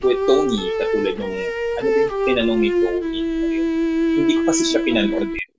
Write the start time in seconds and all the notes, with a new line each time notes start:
0.02 G4
0.57 A4
1.21 A#4
1.80 A4
2.08 G4
2.41 F4
3.01 E4